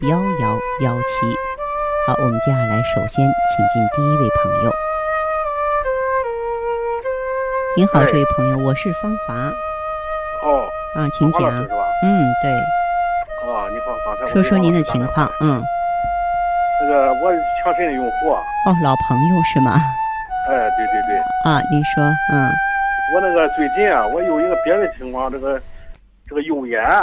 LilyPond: \new Staff \with { instrumentName = "flute" } { \time 4/4 \tempo 4 = 77 b'4 c''4 d''4 e''4 | f''4 d''4 dis''4 d''8 c''8 | ais'4 c''4 d''4 dis''4~ | dis''2. f''4~ |
f''4 dis''2. | f''2. fis''8 gis''8 | a''2 fis''2 | g''2 fis''4 e''4 | }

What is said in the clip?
幺幺幺七。好，我们接下来首先请进第一位朋友。您好，哎这位朋友，我是芳华哦，啊，请讲。是吧？嗯，对，哦，你好，刚才我说说您的情况嗯，那个我是强肾的用户啊，哦，老朋友是吗？哎，对对对，啊，您说，嗯我那个最近啊，我有一个别的情况，这个这个右眼